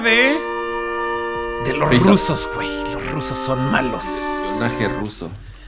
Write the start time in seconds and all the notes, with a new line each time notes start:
0.00 A#3 F4 D5 A#5
2.04 D#4 G4 A#4
2.55 D4
3.01 C4 D#5 A5
4.03 D4 F#4 D5
4.54 C5